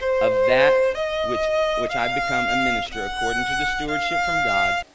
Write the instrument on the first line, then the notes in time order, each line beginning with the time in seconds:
violin
0.00 C5
0.94 D#5
1.89 F5
2.92 F#5
3.87 F5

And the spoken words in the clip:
of that which, which I become a minister according to the stewardship from God